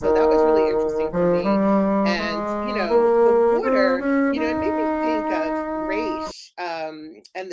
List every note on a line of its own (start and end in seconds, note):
0.01 1.10 D#3
1.12 1.43 F3
1.43 2.15 G3
2.17 2.88 G#3
2.88 3.60 A#3
3.62 3.99 C4
3.99 4.35 C#4
4.35 6.31 D#4